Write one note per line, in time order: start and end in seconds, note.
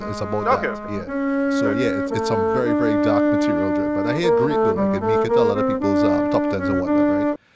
0.00 1.04 G#3
1.06 2.10 C#4
2.10 2.62 A3
2.63 4.21 D4
4.22 4.48 A#3
4.48 4.74 A3
4.75 5.00 G3
5.00 5.26 A3
5.28 5.53 A#3
5.53 5.79 C4
5.79 6.57 D4
6.57 6.83 C#4
6.84 7.36 D4